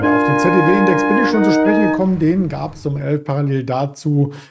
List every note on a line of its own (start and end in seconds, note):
0.00 1.32 D4
0.00 1.34 F4
0.00 1.99 A#4
0.00 1.32 G#5
1.32 1.98 D#4
1.32 2.02 D#4
1.32 1.65 F#5
1.65 1.98 G#5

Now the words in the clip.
Ja, auf den ZDW-Index bin ich schon zu sprechen gekommen. Den gab es um 11 parallel dazu